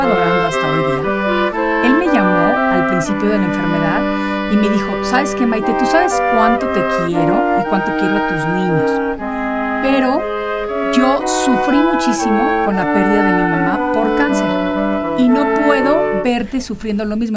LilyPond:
<<
  \new Staff \with { instrumentName = "flute" } { \time 4/4 \tempo 4 = 118 f''4 e''4 d''4 c''4 | d''4 e''4 d''2~ | d''2. g''4 | f''4 dis''4 f''4 g''4~ |
g''2 dis''2~ | dis''4 e''4 fis''4 gis''4 | g''4 fis''2. | e''2. d''4 | }
  \new Staff \with { instrumentName = "oboe" } { \time 4/4 c''2 b'4 a'4 | g'2 b'2~ | b'2. c''4 | d''4 c''4 ais'2~ |
ais'2 gis'2 | c''4 cis''4 b'2 | cis''4 a'2 b'4~ | b'2 a'2 | }
  \new Staff \with { instrumentName = "clarinet" } { \time 4/4 a'4 g'4. f'8 e'4 | d'4 c'4 d'2~ | d'4 g'2.~ | g'2 f'4 dis'4~ |
dis'4 cis'4 c'2 | gis'2 fis'4 e'4~ | e'4 d'2.~ | d'2 cis'4 fis'4 | }
  \new Staff \with { instrumentName = "bassoon" } { \time 4/4 f4 c'4 g4 a4 | b4 c'4 g2~ | g2. dis'4 | b4 c'4 d'4 dis'4~ |
dis'4 dis4 gis2~ | gis4 cis'4 dis'4 e'4 | a4 d'4. cis'8 b8 a8 | g8 fis8 g8 e8 a4 d4 | }
>>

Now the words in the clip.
adorando hasta hoy día, él me llamó al principio de la enfermedad y me dijo, ¿sabes qué, Maite? Tú sabes cuánto te quiero y cuánto quiero a tus niños, pero yo sufrí muchísimo con la pérdida de mi mamá por cáncer y no puedo verte sufriendo lo mismo.